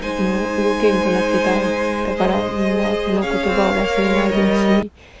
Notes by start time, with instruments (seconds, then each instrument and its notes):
0.00 cello G#3, viola D#4, violin C5 G#5
2.16 viola G#4, violin D#5
3.21 cello C#4, violin C#5 F5
3.46 cello C4
3.74 cello A#3, viola A#4
4.02 cello G#3
4.31 cello G3, violin D#5